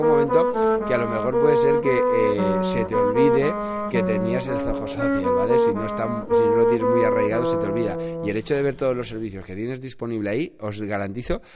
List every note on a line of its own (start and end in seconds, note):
0.00 0.26 A#3
0.27 0.52 B3
0.52 0.78 A3
0.79 1.31 G#3
1.31 1.82 A#3
1.82 2.34 B3
2.36 2.88 F#3
2.91 3.13 B3
3.13 3.39 A#3
3.40 3.92 G#3
3.92 4.43 F#3
4.43 4.95 C#3
4.96 5.22 C#4
5.22 5.47 B3
5.47 5.73 A#3
5.73 6.25 G#3
6.28 6.78 A#3
6.78 7.29 B3
7.29 8.34 E3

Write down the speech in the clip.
un momento que a lo mejor puede ser que eh, se te olvide que tenías el Zoho Social, ¿vale? Si no, está, si no lo tienes muy arraigado, se te olvida. Y el hecho de ver todos los servicios que tienes disponible ahí, os garantizo